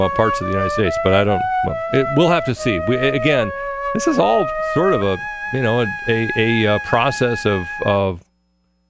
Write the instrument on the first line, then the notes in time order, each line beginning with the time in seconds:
flute
0.00 C#5
0.40 D5
0.83 E5
1.25 F#5
1.67 E5
2.56 D#5
3.39 C#5
4.20 D#5
5.01 G#5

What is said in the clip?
uh, parts of the United States, but I don't. Well, it, we'll have to see. We, again, this is all sort of a you know a a, a uh, process of of